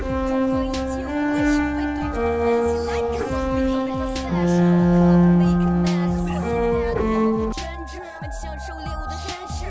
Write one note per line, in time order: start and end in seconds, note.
0.00 1.06 C4
1.06 2.13 D4
2.13 3.20 A#3
3.23 4.30 C4
4.30 6.43 F3
6.43 6.96 A#3
6.98 7.52 A3